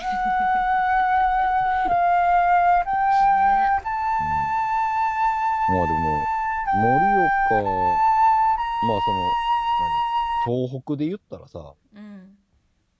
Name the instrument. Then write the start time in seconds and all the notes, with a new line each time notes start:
flute
0.00 F#5
1.88 F5
2.85 G5
3.84 A5
6.66 G5
7.64 A5
8.57 A#5